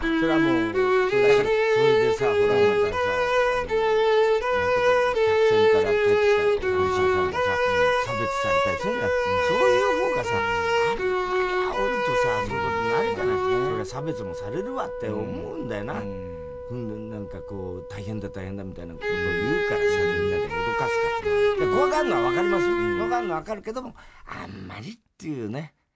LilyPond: \new Staff \with { instrumentName = "violin" } { \time 4/4 \tempo 4 = 82 e'4 fis'8 gis'8 a'4 gis'4 | b'4 a'4 b'4 a'4 | gis'4 fis'4 b'4 cis''4 | b'2 ais'4 fis'4 |
b'4 ais'4 fis'4 b'4~ | b'1~ | b'2 gis'2 | ais'4 gis'8 fis'8 f'2 | }